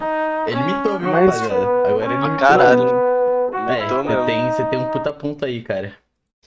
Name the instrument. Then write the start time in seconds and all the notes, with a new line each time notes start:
trombone
0.00 D#4
0.52 C#4
1.03 F#4
1.49 B3
2.04 C#4
2.54 B3
3.52 F#4
3.79 E4
4.06 D#4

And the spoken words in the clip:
Ele mitou, viu, Mas- rapaziada? Agora ele Ah, mitou. caralho. É, Mitou você tem, você tem um puta ponto aí, cara.